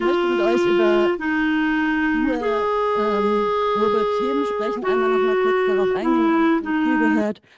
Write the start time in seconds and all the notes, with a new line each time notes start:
0.00 F4
1.18 D#4
2.40 G#4
4.82 F#4
6.01 E4
6.62 D#4